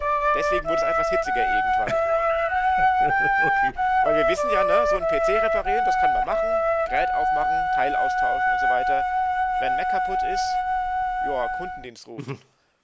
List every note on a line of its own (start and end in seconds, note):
0.00 0.62 D5
0.64 1.23 E5
1.23 1.86 F#5
1.88 2.48 E5
2.48 3.08 F#5
3.08 3.70 G5
3.76 4.04 F#5
4.04 4.36 E5
4.36 4.98 D5
4.99 5.62 E5
5.62 6.25 F#5
6.28 6.86 E5
6.86 11.86 F#5